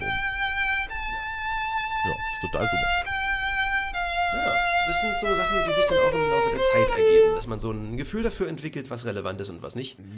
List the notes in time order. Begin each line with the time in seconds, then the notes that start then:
0.00 G5
0.89 A5
2.60 F5
3.05 G5
3.93 F5
5.24 E5
5.67 D5
5.89 C5
6.11 A#4
6.56 C5
6.88 A#4
6.97 A4